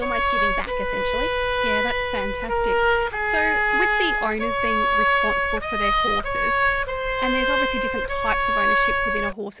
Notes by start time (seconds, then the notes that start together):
0.00 C#5
0.67 B4
2.48 A#4
3.11 G#4
4.39 C#5
5.61 D#5
6.24 C#5
6.86 C5
8.08 C#5